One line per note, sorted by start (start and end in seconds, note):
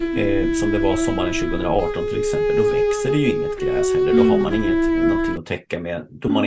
0.00 1.78 E4
1.78 3.57 G#4
3.58 4.47 F#4
4.49 5.37 E4